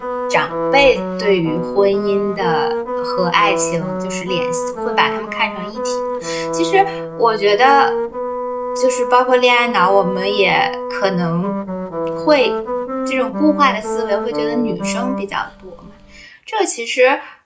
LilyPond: \new Staff \with { instrumentName = "bassoon" } { \time 4/4 \tempo 4 = 126 b4 e4 fis4 b,4 | gis4 ais4 b4 e4 | fis4 b4 a4 gis4 | b4 e2. |
ais4 b2.~ | b1 | g8 fis8 e4 a8 b8 c'4 | g4 a4 d4 g4 | }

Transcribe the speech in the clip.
长辈对于婚姻的和爱情就是联系，会把他们看成一体。其实我觉得，就是包括恋爱脑，我们也可能会这种固化的思维，会觉得女生比较多嘛。这其实